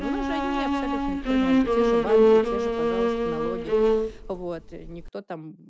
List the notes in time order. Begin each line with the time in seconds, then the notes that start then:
0.00 C#4
1.25 C4
1.65 A#3
2.07 A3
2.44 A#3
3.67 A3